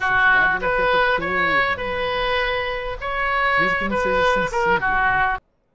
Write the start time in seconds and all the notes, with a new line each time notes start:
0.00 F#4
0.61 B4
1.20 C#5
1.77 B4
3.00 C#5
3.90 B4
4.51 A#4
4.80 F#4